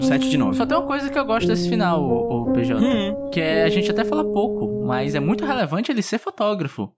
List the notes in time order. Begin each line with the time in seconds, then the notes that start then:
0.00 C4
0.67 C#4
1.40 F3
2.07 A#3
2.45 C4
2.80 C#4
3.49 G#3